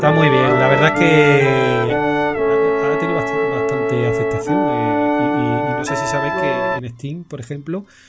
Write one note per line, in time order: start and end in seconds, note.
0.00 0.46 F#3
0.00 1.41 D4
0.00 0.46 A4
0.00 0.48 D5
0.46 0.93 G3
0.46 0.93 A#4
0.46 0.94 E5
0.93 1.39 D3
0.93 6.32 A4
0.93 1.39 F5
1.39 1.86 C#4
1.39 1.89 E4
1.39 1.86 G5
1.86 2.33 D4
1.86 2.36 D4
1.86 2.34 F#5
2.34 4.46 A3
2.34 4.45 C#4
2.34 4.45 E5
4.45 5.86 D4
4.45 5.86 F#5
5.86 6.31 C#4
5.86 6.79 E4
5.86 6.79 A5
6.31 6.78 F#3
6.31 6.79 C#5